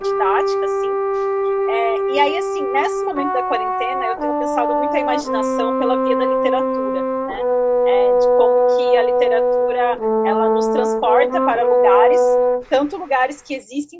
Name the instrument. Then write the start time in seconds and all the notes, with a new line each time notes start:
trombone
0.00 G4
3.15 F#4
4.18 D4
5.22 C4
7.35 B3
9.97 A3
11.02 B3
11.28 C4
11.56 B3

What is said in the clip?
didática assim. É, e aí assim nesse momento da quarentena eu tenho pensado muito a imaginação pela via da literatura, né? É, de como que a literatura ela nos transporta para lugares tanto lugares que existem